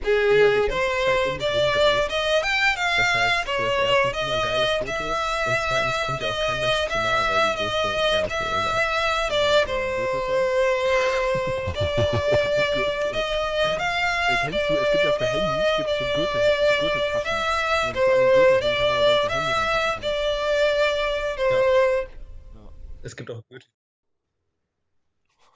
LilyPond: \new Staff \with { instrumentName = "violin" } { \time 4/4 \tempo 4 = 87 gis'4 c''4 d''4 dis''8 g''8 | f''4 cis''4 dis''4 e''4~ | e''4 dis''4 e''4 dis''4 | e''4. d''8 c''2~ |
c''4 d''2 dis''4 | f''4 d''4 dis''4 d''4~ | d''4 e''4 c''4 d''4 | e''4 d''2 c''4 | }